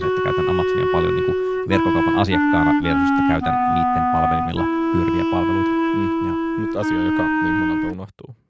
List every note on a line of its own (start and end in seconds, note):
0.00 1.68 F#4
1.68 2.25 E4
2.29 2.81 D4
2.81 3.38 C#4
3.39 4.52 B3
4.53 6.78 E4
6.78 7.91 D#4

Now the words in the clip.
se, että käytän Amazonia paljon niin kuin verkkokaupan asiakkaana versus, että käytän niiden palvelimilla pyöriviä palveluita. Mm. Joo. Mutta asia, joka niin monelta unohtuu.